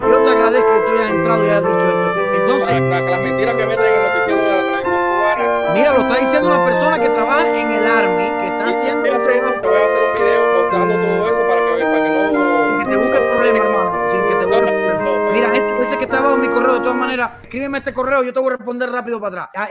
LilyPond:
<<
  \new Staff \with { instrumentName = "trumpet" } { \time 4/4 \tempo 4 = 112 a'4 c''2 d''4~ | d''4 e''2 f''4 | g''4 a''4 g''2 | a''4 f''2.~ |
f''4 d''4 dis''4 d''4 | c''4 d''4 g''4 f''4 | dis''2 d''4 dis''4 | c''2 ais'2 | }
  \new Staff \with { instrumentName = "horn" } { \time 4/4 e'4 a'8 b'8 c''2 | b'4 c''2.~ | c''2 d''4 c''4~ | c''4 ais'2.~ |
ais'2 c''4 ais'4 | a'4 ais'2. | c''2 ais'2 | gis'2 f'2 | }
  \new Staff \with { instrumentName = "trombone" } { \time 4/4 c'4 e'4 g'4 a'4 | g'2. a'4 | g'4 f'4. e'16 d'16 e'4 | f'8 dis'8 d'2.~ |
d'4 g'4 f'2~ | f'2 dis'4 f'4 | g'4 f'2 dis'4~ | dis'2 cis'2 | }
  \new Staff \with { instrumentName = "tuba" } { \time 4/4 a2 e4 f4 | g4 c4 c'8 b8 a4 | e'4 f'4 ais4 c'4 | f4 ais2.~ |
ais2 a4 ais4 | f4 ais4 dis'4 d'4 | c'8 ais8 a4 ais8 gis8 g4 | gis2 ais2 | }
>>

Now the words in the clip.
Yo te agradezco que tú hayas entrado y hayas dicho esto aquí. Entonces... Para, las mentiras que meten en el noticiero de la televisión cubana. Mira, lo está diciendo una persona que trabaja en el Army, que está y haciendo... Te voy, hacer, te voy a hacer un video mostrando todo eso para que, para que no... Sin que te busques problema, hermano. Sin que te busques no, problema. No, Mira, ese, ese que está abajo en mi correo de todas maneras, escríbeme este correo, yo te voy a responder rápido para atrás.